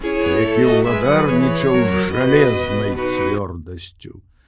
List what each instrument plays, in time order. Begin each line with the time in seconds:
0.00 cello C#4, viola E4, violin G#4 C#5
0.22 cello B3
0.42 cello A3, violin A4
0.62 viola F#4, violin D#5
0.84 cello G#3, viola G#4, violin B4 E5
1.04 cello F#3, violin F#5
1.27 cello E3, violin C#5
1.68 cello F#3, viola F#4, violin A#4
2.09 cello B2, violin B4 D#5
2.95 viola D#4, violin F#4 B4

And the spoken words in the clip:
які ўладарнічаў жалезнай цвёрдасцю.